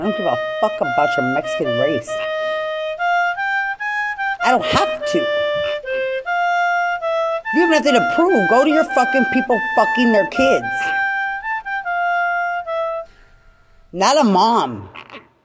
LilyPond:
\new Staff \with { instrumentName = "clarinet" } { \time 4/4 \tempo 4 = 147 dis''2 f''4. dis''8 | d''4 dis''2~ dis''16 f''8.~ | f''16 g''4 gis''4 g''8 f''8 dis''8.~ | dis''16 d''2 c''4 f''8.~ |
f''4~ f''16 e''4 a''4 f''8.~ | f''16 g''4 f''8 g''4. a''8.~ | a''4~ a''16 f''8. g''2 | a''8 g''8 f''2 e''4 | }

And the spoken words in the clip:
I don't give a fuck about your Mexican race. I don't have to. You have nothing to prove. Go to your fucking people fucking their kids. Not a mom.